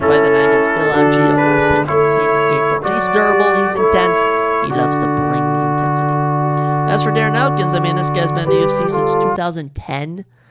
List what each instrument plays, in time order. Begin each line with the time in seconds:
0.00 tuba A3, trombone C#4, horn E4, trumpet A4
0.92 tuba D3, trombone D4, horn F#4
1.37 horn G#4, trumpet B4
1.87 tuba A3, trombone E4, horn A4, trumpet C#5
2.82 tuba F#3, trombone F#4, trumpet D5
3.27 tuba G3
3.75 tuba A3, trombone E4, trumpet C#5
4.68 tuba D3, trombone F#4, trumpet D5
8.43 tuba G3, trombone G4, horn B4
8.90 trombone F4, horn A4